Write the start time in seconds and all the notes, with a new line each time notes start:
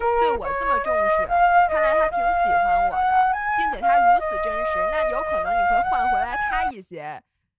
0.00 A#4
0.43 C#5
0.84 D#5
1.28 F5
1.68 D#5
2.11 F5
2.90 F#5
3.32 G#5
3.81 F5
4.19 D#5
5.44 F5
5.83 F#5
6.30 G#5
6.50 F#5